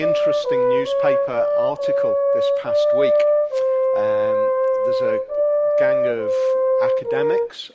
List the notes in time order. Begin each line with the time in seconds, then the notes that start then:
0.00 D5
0.44 B4
0.84 C#5
1.31 D5
1.76 C#5
2.64 D5
3.51 C5
5.28 D5
6.17 C5
7.04 A#4